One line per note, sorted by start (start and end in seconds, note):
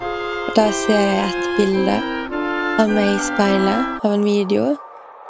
0.00 0.57 F4
0.00 0.58 G#4
0.00 1.99 C5
0.00 0.57 F5
0.59 1.14 E4
0.59 1.16 G4
0.59 1.16 G5
1.14 1.71 F4
1.14 1.72 G#5
1.71 2.29 C4
1.71 2.26 E4
1.71 2.29 G5
1.99 2.28 A#4
2.26 2.86 D4
2.26 2.83 F4
2.26 2.87 A4
2.26 2.86 F5
2.84 3.43 B3
2.84 3.41 D4
2.84 3.99 G4
2.84 3.15 G5
3.16 3.42 F5
3.42 3.99 C4
3.42 3.99 E4
3.42 3.99 E5